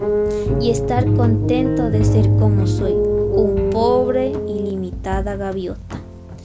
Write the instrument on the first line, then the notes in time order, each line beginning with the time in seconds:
tuba
0.00 G#3
0.49 C#3
0.95 G#2
1.41 D#3
1.89 G#2
2.81 G#3
3.30 G3
3.78 G#3